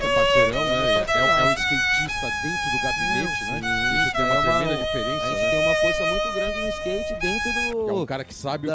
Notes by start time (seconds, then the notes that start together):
0.00 C#5
0.52 D#5
1.07 E5
1.56 F#5
2.07 G#5
3.62 F#5
4.14 E5
4.64 D#5
7.20 G#5